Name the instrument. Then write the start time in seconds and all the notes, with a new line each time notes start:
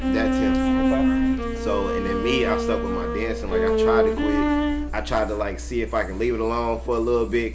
viola
0.00 C4
1.38 A#3
3.50 A3
4.17 D4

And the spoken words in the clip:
That's him. Okay. So and then me, I stuck with my dancing. Like I tried to quit. I tried to like see if I can leave it alone for a little bit,